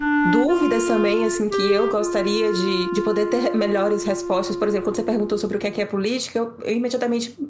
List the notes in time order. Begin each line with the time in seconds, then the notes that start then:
0.00 D4
0.46 F4
1.49 G4
1.95 F4